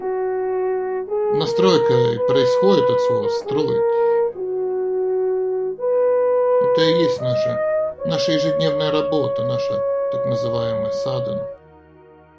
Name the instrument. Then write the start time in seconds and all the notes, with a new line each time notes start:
horn
0.00 F#4
1.07 G#4
1.44 A#4
2.16 B4
3.22 A#4
3.45 G#4
3.60 A#4
4.35 F#4
5.78 B4
7.19 D#5
7.97 C#5